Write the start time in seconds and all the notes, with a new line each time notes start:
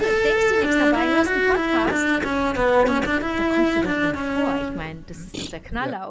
0.00 A4
0.63 D4
0.94 E4
1.26 F#4
1.55 E4
1.90 D4
2.23 C#4
2.55 B3
2.87 C#4
3.05 D4
3.21 E4
3.85 D4
4.14 C#4